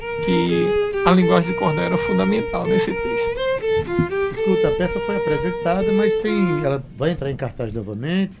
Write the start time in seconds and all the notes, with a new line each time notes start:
0.00 A#4
0.49 G#4
0.93 G4
1.20 A4
1.41 A#4
2.64 A4
2.89 A#4
3.36 C5
3.60 A4
3.87 F4
4.09 G4
4.36 A4
4.81 A#4
5.78 A4
6.26 F4